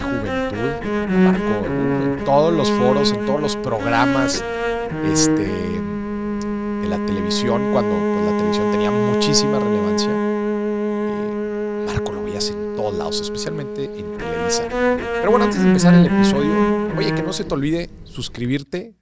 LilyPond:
\new Staff \with { instrumentName = "cello" } { \time 4/4 \tempo 4 = 110 cis'8 c'8 ais8 gis8 fis8 gis8 cis4 | gis2. cis'4 | ais4 dis4 gis2~ | gis1~ |
gis1~ | gis1~ | gis2 ais4 b8 ais8 | gis8 fis8 f8 g8 gis4 dis4 | }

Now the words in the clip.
juventud. A Marco, en todos los foros, en todos los programas este, de la televisión, cuando pues, la televisión tenía muchísima relevancia. Eh, Marco lo veías en todos lados, especialmente en Televisa. Pero bueno, antes de empezar el episodio, oye, que no se te olvide suscribirte